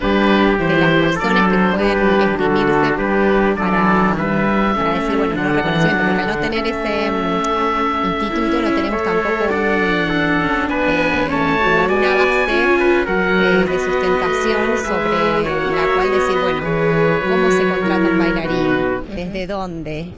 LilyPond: <<
  \new Staff \with { instrumentName = "oboe" } { \time 4/4 \tempo 4 = 101 b'4 c''4 d''8 c''8 b'4 | a'4 b'4 d''4 e''4~ | e''4 fis''2 e''4~ | e''1 |
fis''2 gis''4 a''4 | gis''2 fis''4 dis''4~ | dis''4 e''4 fis''8 e''8 dis''4 | cis''2. b'4 | }
  \new Staff \with { instrumentName = "trumpet" } { \time 4/4 g'2 a'4 g'4 | fis'4 g'4 a'4 b'4 | a'1~ | a'2. cis''4 |
d''4 a'4 b'4 cis''4 | d''4 cis''8 b'8 ais'4 b'4~ | b'2 cis''4. b'8~ | b'2 ais'4 fis'4 | }
  \new Staff \with { instrumentName = "viola" } { \time 4/4 d'4 e'4 d'2~ | d'1 | cis'4 d'2 cis'4~ | cis'2 e'4 a'4~ |
a'4 d'2 cis'8 fis'8~ | fis'4 f'4 fis'2~ | fis'4 gis'4 fis'2 | gis'4 fis'4 e'4 dis'4 | }
  \new Staff \with { instrumentName = "cello" } { \time 4/4 g4 e4 fis4 g4 | d4 g4 fis4 g4 | a4 d8 e8 fis8 d8 a4~ | a2 cis'4 a4 |
d'4. cis'8 b4 a4 | b4 cis'4 fis4 b4 | a4 gis4 ais4 b4 | e4 fis2 b,4 | }
>>